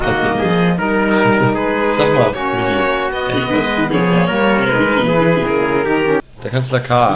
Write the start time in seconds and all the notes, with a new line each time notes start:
0.00 D#3 A#3 F#4 D#5
0.38 F3 G#4
0.77 G3 D#4 A#4
1.54 G#3 G#4 B4
2.32 A#3 C#4 F#4 C#5
3.10 B3 D#5
3.50 G#3 B4
3.90 F3 G#4 C#5
4.27 G3 A#3 A#4
4.66 G#3 D#4 B4
5.03 E3 E4 G#4
5.46 C#3 A#4
5.84 D#3 D#4 G4
6.04 C#4